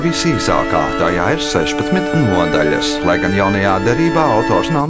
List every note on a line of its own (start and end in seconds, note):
0.00 1.24 C#4
0.00 1.24 E4
0.00 4.81 A4
0.00 1.20 E5
1.21 3.62 D4
1.21 3.00 F#5
3.00 3.60 G5
3.61 4.81 C#4
3.61 4.81 E4
3.61 4.81 A5